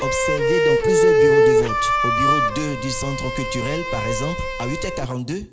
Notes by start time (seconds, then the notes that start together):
0.00 C5
0.38 A#4
0.80 A4
1.67 D5
2.49 C5